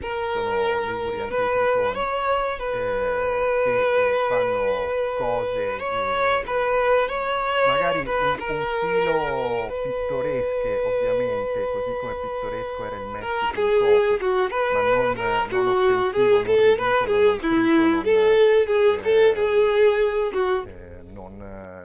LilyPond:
\new Staff \with { instrumentName = "violin" } { \time 4/4 \tempo 4 = 93 ais'2 b'4 cis''4 | b'1~ | b'4 cis''4 b'4 cis''4~ | cis''8 b'8 ais'2 b'4~ |
b'1~ | b'8 ais'8 gis'4 fis'8 b'4 ais'8 | fis'4 gis'8 a'8 b'8 gis'8 e'4 | a'4 gis'8 a'8 gis'4. fis'8 | }